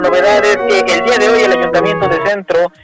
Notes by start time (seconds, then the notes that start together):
0.00 C#4 G#4 C#5 E5
0.31 B3
0.55 A#3 F#4 F#5
0.87 E5
1.14 B3 B4 D#5
1.70 E3 G#4 C#5
2.01 C#3 F#4 A#4
2.16 E4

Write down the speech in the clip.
novedad es que el día de hoy el Ayuntamiento de Centro,